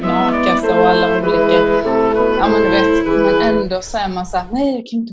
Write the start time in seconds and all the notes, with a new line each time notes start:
0.00 G#3 B3 E4 E5
0.31 D5
0.60 A3 C5
1.21 E3 G#3 B4
1.82 C3 A3 A4
2.14 B2 B4
2.41 A2 E4 A4 C5
3.04 E3 G#4 B4